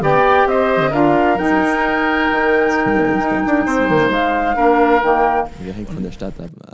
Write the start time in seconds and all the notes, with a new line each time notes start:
0.00 B3 G4 D5 G5
0.45 C4 C5 D#5
0.90 D4 F4 A#4 F5
1.37 D#4 G5
2.30 D#3
3.19 D#4
3.46 D4
3.65 C4 C5
3.89 A#3
4.10 G#3 F5
4.55 A#3 D4 A#4
5.02 D#3 A#3 G5